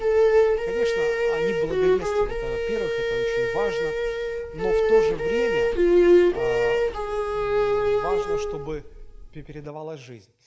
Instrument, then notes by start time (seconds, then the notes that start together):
viola
0.00 A4
0.58 A#4
1.70 F#4
2.01 G#4
2.29 A#4
4.58 A4
5.18 A#4
5.75 F4
6.35 A#4
6.93 G#4